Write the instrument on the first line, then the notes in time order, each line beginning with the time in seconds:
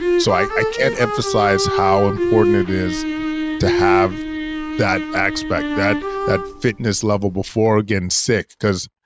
viola
0.00 F4
0.28 G4
0.50 A4
0.73 A#4
0.99 G#4
1.22 G4
2.17 F4
2.67 D#4
3.61 F4
4.10 D#4
5.54 D4
6.01 G4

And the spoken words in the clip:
So I, I can't mm. emphasize how important it is to have that aspect, that that fitness level before getting sick, because